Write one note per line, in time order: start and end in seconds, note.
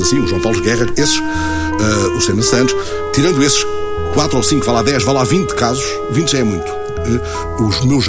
0.00 0.95 F4
0.95 1.90 D#4
1.90 2.37 F4
2.37 2.84 G4
2.86 7.86 G#4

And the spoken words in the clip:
assim, o João Paulo Guerra, esses, uh, o Sena Santos, tirando esses quatro ou cinco, vá lá 10, vá lá 20 casos, 20 já é muito. Os meus